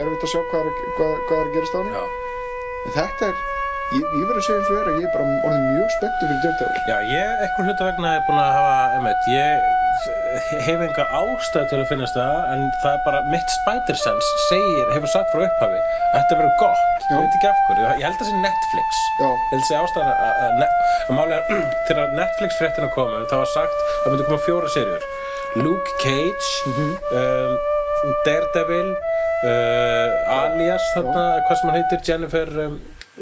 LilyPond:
\new Staff \with { instrumentName = "flute" } { \time 4/4 \tempo 4 = 60 b'2. cis''4 | d''4 e''4 fis''2 | g''4 fis''4 e''2 | fis''2 d''4 e''4 |
f''4 g''4 a''2 | g''8 f''8 e''2 d''4~ | d''4 cis''2 d''4~ | d''4 e''2 fis''4 | }